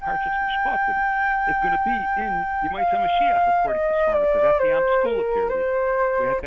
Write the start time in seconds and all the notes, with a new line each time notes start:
0.00 G5
2.76 F5
3.67 D#5
4.13 D5
4.59 C5
5.05 A#4
5.48 C5